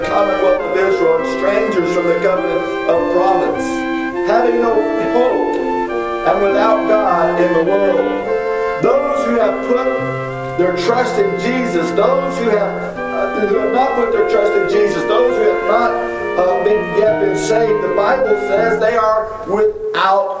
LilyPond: <<
  \new Staff \with { instrumentName = "trumpet" } { \time 4/4 \tempo 4 = 102 g''4 f''4 e''4 f''4 | g''4 a''4 g''4 a''4~ | a''2 g''2 | a''4 g''8 f''2~ f''8 |
e''4. f''2~ f''8~ | f''2 g''4 e''4 | f''4 d''4 f''4 d''4 | dis''4 fis''4 c''4 f''4 | }
  \new Staff \with { instrumentName = "flute" } { \time 4/4 dis''8 d''8 c''2.~ | c''1 | e''4 a'4 d''4 c''4~ | c''4 b'4 c''4 d''4 |
c''1~ | c''2 d''4 c''4~ | c''4 ais'4 c''4 ais'4~ | ais'2. gis'4 | }
  \new Staff \with { instrumentName = "viola" } { \time 4/4 ais'4 gis'4 g'4 a'4 | g'4 f'4 e'4 f'4 | e'4 f'2 e'4 | f'8 e'8 d'4 a'4 g'4~ |
g'2 a'2~ | a'2 g'2 | f'1 | ais4 dis'2 c'4 | }
  \new Staff \with { instrumentName = "tuba" } { \time 4/4 dis'4 gis8 ais8 c'4 f4 | e'4 d'4 c'4 f'8 e'8 | d'8 cis'8 d'8 c'8 ais4 c'4 | f4 g4 a4 b4 |
c'4 c4 f2~ | f2 b4 c'8 ais8 | a4 ais4 a4 ais8 gis8 | g8 f8 dis4 gis8 g8 gis8 f8 | }
>>